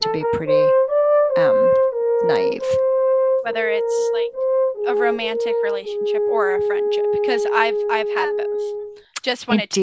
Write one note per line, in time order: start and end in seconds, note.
0.01 0.20 A4
0.20 0.42 A#4
0.45 0.88 C5
0.88 1.29 D5
1.29 1.92 C5
1.92 2.57 A#4
2.58 3.45 C5
3.45 4.32 A#4
4.33 4.74 C5
4.74 5.17 G#4
5.20 5.83 A#4
5.83 9.05 G#4